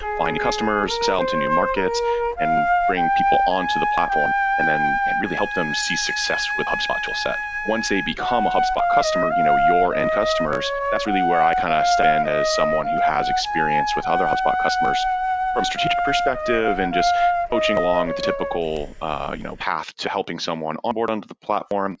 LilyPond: \new Staff \with { instrumentName = "flute" } { \time 4/4 \tempo 4 = 103 gis'4. ais'8 c''4 ais'4 | f''4 g''4 gis''4 g''4~ | g''4 gis''2.~ | gis''2 fis''4 f''8 dis''8 |
f''4 dis''4 cis''4 fis''4 | f''4 dis''4 f''8 fis''8 gis''4 | fis''2. f''4 | dis''8 f''16 fis''16 f''4 dis''4 cis''4 | }